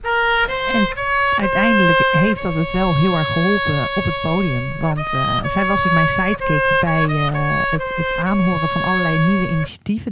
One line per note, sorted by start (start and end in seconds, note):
0.03 0.48 A#4
0.48 0.95 C5
0.96 1.41 C#5
1.41 2.35 C5
2.35 4.95 C#5
4.96 5.43 D#5
5.43 6.37 C#5
6.40 6.85 C5
6.85 7.08 C#5
7.08 7.31 D#5
7.33 7.78 C#5
7.78 8.25 C5
8.25 9.66 C#5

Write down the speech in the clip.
en uiteindelijk heeft dat het wel heel erg geholpen op het podium. Want eh, zij was dus mijn sidekick bij het, het aanhoren van allerlei nieuwe initiatieven.